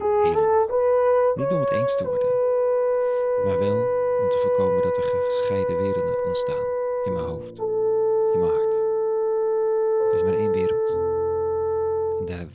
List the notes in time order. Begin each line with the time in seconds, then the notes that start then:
0.00 G#4
0.34 A4
0.69 B4
1.37 C#5
2.04 B4
7.58 A4